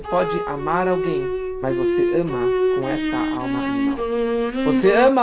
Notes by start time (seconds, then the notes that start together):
0.04 G#4
0.57 F#4
1.67 F4
2.28 F#4
2.82 D#4
3.39 C#4
3.96 A#3
4.53 C4
4.83 A#3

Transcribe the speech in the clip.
pode amar alguém, mas você ama com esta alma animal. Você ama